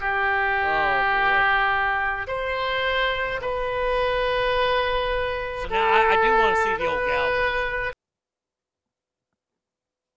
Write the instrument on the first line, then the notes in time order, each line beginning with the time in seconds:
oboe
0.00 G4
2.27 C5
3.41 B4
5.70 A4
6.79 B4